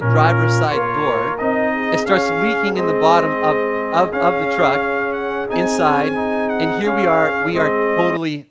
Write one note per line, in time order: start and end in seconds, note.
0.00 0.69 A#2
0.00 0.68 C#4
0.00 0.69 F4
0.00 0.68 A#4
0.68 1.40 A#3
0.68 1.37 F4
0.68 1.72 A#4
0.68 1.36 C#5
1.37 2.07 C4
1.37 2.06 D#4
1.37 2.05 D#5
1.74 8.17 G#4
2.05 2.74 C#4
2.05 2.75 C#4
2.05 2.73 F5
2.75 4.11 G#3
2.75 4.12 C4
2.75 4.12 D#5
4.12 5.48 C#4
4.12 5.12 F5
5.12 5.46 F#5
5.48 6.82 C4
5.48 5.81 D#4
5.48 6.49 G#5
5.81 6.15 C#4
6.15 6.83 D#4
6.49 6.83 F#5
6.82 7.51 C#4
6.82 7.52 C#4
6.82 7.53 F5
7.53 8.17 G#3
7.53 8.17 C4
7.53 8.17 D#5